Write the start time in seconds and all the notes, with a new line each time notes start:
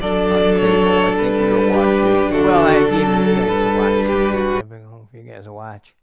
0.00 F#3 D4 A4 D5
0.56 C#5
1.16 G3 B4
1.73 G4
2.30 D3 F#4 A4
2.89 F#3 A4
3.47 G3 B4
4.06 G4
4.33 F#4